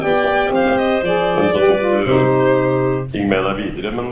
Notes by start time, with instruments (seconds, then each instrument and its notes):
0.00 tuba B3, saxophone G4, clarinet D5, violin G5
0.51 tuba C4, clarinet C5, violin F5
0.78 violin D#5
1.02 tuba F3, saxophone G#4, violin D5
1.53 tuba G3, saxophone G4, clarinet B4
1.78 saxophone F4
2.04 tuba C3, saxophone D#4, clarinet G4, violin C5